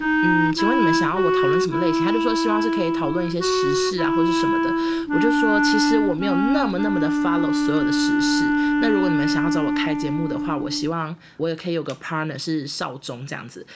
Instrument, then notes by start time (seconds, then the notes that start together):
clarinet
0.00 D#4
0.54 E4
1.12 F#4
1.68 E4
3.37 F#4
3.94 E4
5.06 D4
6.16 C#4
6.74 D4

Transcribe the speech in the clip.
嗯，请问你们想要我讨论什么类型？他就说希望是可以讨论一些时事啊，或者是什么的。我就说其实我没有那么那么的 follow 所有的时事。那如果你们想要找我开节目的话，我希望我也可以有个 partner 是少中这样子。